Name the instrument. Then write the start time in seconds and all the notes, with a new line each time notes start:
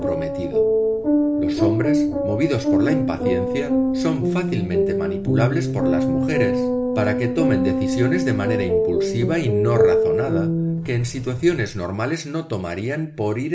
tuba
0.00 C#4
0.51 A3
1.03 D4
1.57 E4
1.83 D4
2.11 C#4
2.63 D4
2.87 C4
3.20 B3
3.68 C4
4.20 F3
4.72 G3
5.25 C3
5.78 C4
6.31 B3
7.37 C4
8.42 B3
8.67 A3
8.93 G3
9.20 F#3
9.45 G#3
9.74 A3
10.26 E3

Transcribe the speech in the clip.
prometido. Los hombres, movidos por la impaciencia, son fácilmente manipulables por las mujeres, para que tomen decisiones de manera impulsiva y no razonada, que en situaciones normales no tomarían por ir